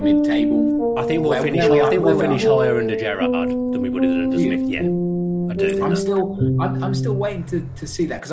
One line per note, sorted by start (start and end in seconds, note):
0.00 0.79 D4
0.79 1.59 A#3
1.60 2.00 A3
2.00 2.39 G3
2.39 3.19 A3
3.19 3.96 B3
3.96 4.76 C4
4.79 5.55 F3
5.55 6.35 G3
6.39 7.19 C3